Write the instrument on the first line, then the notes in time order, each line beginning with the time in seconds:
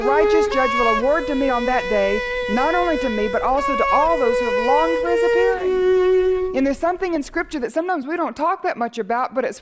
viola
0.00 G#4
0.51 C#5
1.01 B4
3.57 C#5
4.06 B4
5.06 A#4
5.58 F#4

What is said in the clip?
righteous judge, will award to me on that day, not only to me, but also to all those who have longed for his appearing. And there's something in Scripture that sometimes we don't talk that much about, but it's